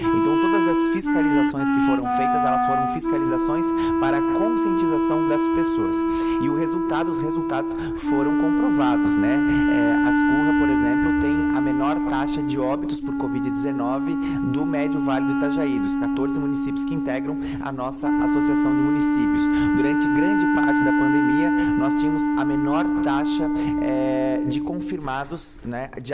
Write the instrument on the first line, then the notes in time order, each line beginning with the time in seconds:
clarinet
0.00 E4
1.01 D4
1.54 C#4
2.00 B3
3.00 E4
8.01 D4
12.99 C#4
17.99 D4